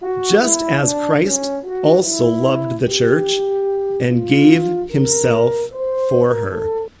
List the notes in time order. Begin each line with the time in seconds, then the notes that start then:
0.01 F#4
0.40 E4
0.81 D4
1.23 C#4
1.63 F#4
2.02 E4
2.86 G4
4.09 F4
4.89 A#4
5.71 C5
6.28 A#4
6.50 A4